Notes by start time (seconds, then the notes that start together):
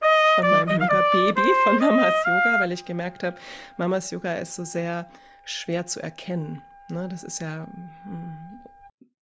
0.01 D#5
0.42 D5
0.66 D#5
0.79 F5
0.88 D5
1.35 C5
1.79 D#5
2.24 F5
2.68 G5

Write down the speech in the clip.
von meinem Yoga-Baby, von Mamas Yoga, weil ich gemerkt habe, Mamas Yoga ist so sehr schwer zu erkennen. Ne, das ist ja hm,